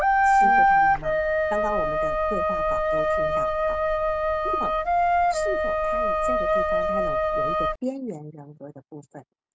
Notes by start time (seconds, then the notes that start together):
0.00 G5
1.02 D#5
4.85 F5
5.32 D#5